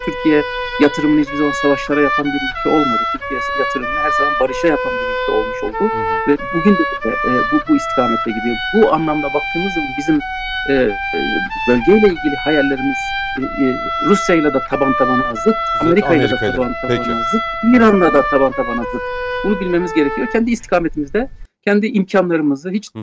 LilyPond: \new Staff \with { instrumentName = "oboe" } { \time 4/4 \tempo 4 = 94 b'2 cis''4 d''8 fis''8 | e''4 cis''4 d''4 b'4~ | b'4 a'4 cis''4 d''4 | e''4 fis''4 g''2 |
fis''4 g''4 a''8 g''8 fis''4 | g''4 e''2 d''4 | e''4 fis''4 e''2 | d''4 cis''8 b'4. a'4 | }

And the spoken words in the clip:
Türkiye yatırımını hiçbir zaman savaşlara yapan bir ülke olmadı. Türkiye yatırımını her zaman barışa yapan bir ülke olmuş oldu. Hı hı. Ve bugün de böyle e, bu, bu istikamette gidiyor. Bu anlamda baktığımız zaman bizim e, bölgeyle ilgili hayallerimiz e, e, Rusya ile de taban tabana zıt, Amerika ile de taban tabana zıt, İran'la da taban tabana zıt. Bunu bilmemiz gerekiyor. Kendi istikametimizde, kendi imkanlarımızı hiç Hı.